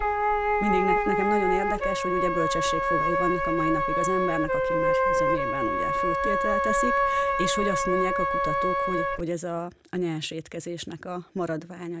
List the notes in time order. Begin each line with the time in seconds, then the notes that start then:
0.00 G#4
1.80 C#5
4.48 C5
5.36 C#5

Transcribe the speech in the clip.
mindig ne, nekem nagyon érdekes, hogy ugye bölcsességfogai vannak a mai napig az embernek, aki már zömében ugye főtétel teszik, és hogy azt mondják a kutatók, hogy, hogy ez a, a nyers étkezésnek a maradványa,